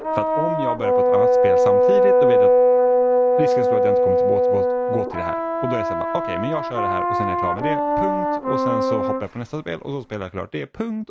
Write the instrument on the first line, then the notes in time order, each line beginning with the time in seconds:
trombone
0.00 D#4
0.78 B3
5.13 E4
6.74 F4
7.60 D4
8.41 C4